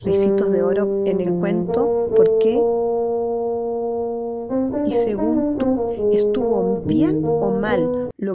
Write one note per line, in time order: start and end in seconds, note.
0.04 1.23 G3
1.23 1.65 F3
1.68 2.10 A#3
2.11 2.52 A3
2.52 4.49 A#3
4.49 4.70 C4
4.72 4.90 D4
4.90 5.11 A#3
5.17 5.35 D#4
5.35 5.56 D4
5.58 5.76 C4
5.76 5.97 A#3
5.97 6.39 G#3
6.39 6.81 A#3
6.84 7.22 D#3
7.22 7.64 A#3
7.66 8.08 B3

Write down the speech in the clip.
Recitos de Oro en el cuento? ¿Por qué? y según tú, ¿estuvo bien o mal lo